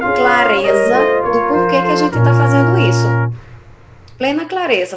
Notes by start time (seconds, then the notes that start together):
0.00 C#4 F4 G#4 F5
0.35 C#5
0.62 G3 A#4 D#5
0.93 A3 F4 C5
1.23 A#3 A#4 C#5
1.53 F3 C5
1.81 A4
2.11 A#2 C#4 F4 A#4